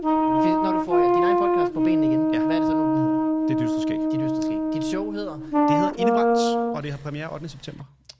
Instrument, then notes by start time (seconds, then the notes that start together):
saxophone
0.00 D#4
0.85 F4
1.69 D#4
5.49 D4
5.94 A#3